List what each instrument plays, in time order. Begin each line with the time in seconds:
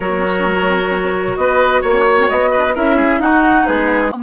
0.00 bassoon F#3, clarinet F#4, oboe A#4, flute C#5
1.36 bassoon B3, oboe B4, flute D#5
1.81 bassoon A#3, oboe C#5, flute C#5
2.29 bassoon B3, flute D#5
2.51 oboe B4
2.74 bassoon C#4, clarinet E4, oboe A#4, flute E5
2.96 oboe G#4
3.18 bassoon D#4, clarinet D#4, oboe F#4, flute F#5
3.66 bassoon G#3, oboe G#4, flute B4